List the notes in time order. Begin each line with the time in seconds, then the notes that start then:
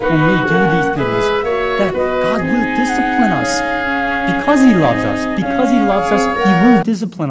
0.00 B3 D#4 F#4 B4
0.46 A#3 C#4 F#5
0.95 G#3 G#4 B4 E5
1.42 A#3 F#4 C#5
1.93 B3 B4 D#5
2.36 C4 G#4
2.42 D#4 G#5
2.87 F#5
3.35 C#4 F5
3.84 C#4
4.43 D#4 D#5
4.92 C4
5.40 C#4 F5
5.90 G#4 C#5
6.11 C4
6.35 A#3 A#4 F#5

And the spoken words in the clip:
when we do these things. That God will discipline us because He loves us. Because He loves us, He will discipline